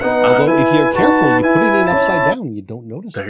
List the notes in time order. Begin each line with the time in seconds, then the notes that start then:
0.00 B3 D#4 B4 F#5
0.46 E4 G#5
0.95 D#4 F#4 A5
1.42 E4 G#5
1.86 C#4 C#5 A5